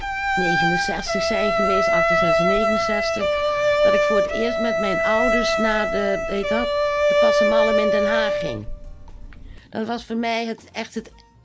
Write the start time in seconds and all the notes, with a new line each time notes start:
0.00 G5
1.06 E5
3.20 D5
4.29 E5
6.42 D5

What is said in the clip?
69 zijn geweest, 68, 69. Dat ik voor het eerst met mijn ouders naar de, weet dat, de Passamalm in Den Haag ging. Dat was voor mij het, echt het,